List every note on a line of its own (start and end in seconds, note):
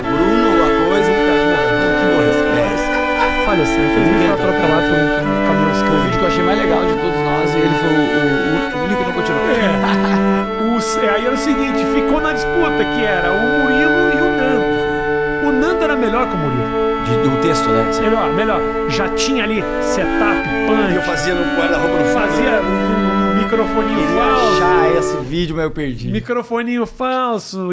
0.00 0.87 C#4
0.00 0.88 E4
0.00 2.61 A4
0.00 0.89 E5
0.88 1.75 D4
0.88 3.48 D4
0.88 2.62 F#5
1.75 2.61 C4
2.61 3.48 B3
2.61 3.48 B4
2.61 4.36 G5
3.48 4.36 C#4
3.48 4.35 E4
3.48 5.21 A4
4.36 6.10 D4
4.36 5.23 D4
4.36 5.24 F#5
5.21 6.09 G3
5.21 6.08 B4
5.21 6.96 E5
6.09 6.96 A3
6.09 6.99 C#4
6.09 8.71 A4
6.96 7.83 D3
6.96 11.32 D4
6.96 9.57 F#5
7.83 8.26 D4
8.30 8.71 C#4
8.71 9.14 B3
8.71 10.46 B4
9.14 9.57 A3
9.59 10.44 G3
9.59 12.17 E5
10.44 12.18 A3
10.44 21.75 A4
11.32 12.19 C#4
12.17 15.64 D3
12.17 15.67 D4
12.17 15.65 F#5
15.64 19.55 A3
15.64 19.58 C#4
15.64 20.02 E5
19.58 20.01 B3
19.58 19.98 D4
19.98 20.44 C#4
19.98 20.42 E4
19.98 20.89 G5
20.45 20.89 A3
20.45 20.89 C#4
20.89 23.50 D4
20.89 21.31 D4
20.89 22.61 F#5
21.31 21.73 C#4
21.73 22.17 B3
21.73 23.49 B4
22.19 22.62 A3
22.61 23.49 G3
22.61 23.91 E5
23.49 24.36 A3
23.49 24.36 C#4
23.49 25.23 A4
23.91 25.22 D5
24.36 25.23 D3
24.36 25.23 F#4